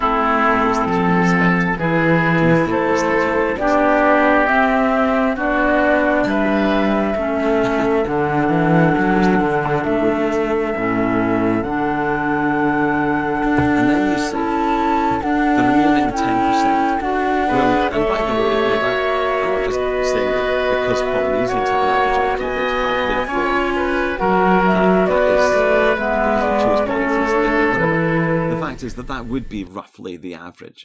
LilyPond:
<<
  \new Staff \with { instrumentName = "flute" } { \time 4/4 \tempo 4 = 67 a'2 b'4 c''4 | d''4 e''4 d''4 e''4~ | e''4 fis''2 e''4~ | e''4 fis''2. |
a''4 fis''4 g''4 fis''4 | e''2 dis''4. e''8 | fis''4 gis''2 fis''8 e''8 | d''4 e''8 d''8 cis''4 b'4 | }
  \new Staff \with { instrumentName = "oboe" } { \time 4/4 e'4 a'4 gis'4 a'4 | g'2 fis'4 b'4 | a'1~ | a'1~ |
a'2.~ a'8 b'8 | cis''2 b'2 | cis''4 dis''4 cis''8 b'8 ais'4 | b'2 a'2 | }
  \new Staff \with { instrumentName = "clarinet" } { \time 4/4 c'2 e'2 | d'4 c'4 d'2 | cis'4 d'2. | cis'4 d'2. |
e'4 d'4 e'4 fis'8 gis'8 | a'8 g'8 fis'2.~ | fis'2 f'4 fis'4~ | fis'4 b4 cis'8 d'8 e'4 | }
  \new Staff \with { instrumentName = "cello" } { \time 4/4 a4 f4 e4 a4 | b4 c'4 b4 g4 | a4 d8 e8 fis8 d8 a4 | a,4 d2 d'4 |
cis'4 d'4 cis'4 d'4 | a4 ais4 b2 | ais4 b4 cis'4 fis4 | b8 a8 gis4 a4 e4 | }
>>